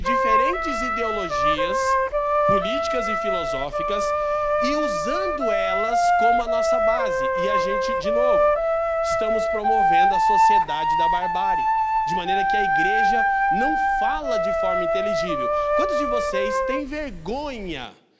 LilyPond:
\new Staff \with { instrumentName = "flute" } { \time 4/4 \tempo 4 = 114 c''4 e''4. d''8 c''4 | d''4 e''2 d''4~ | d''2~ d''16 e''4 f''8.~ | f''16 e''4 c''2 d''8.~ |
d''16 e''2 g''4 a''8.~ | a''16 ais''4 a''2 g''8.~ | g''2. e''4~ | e''4 d''2 c''4 | }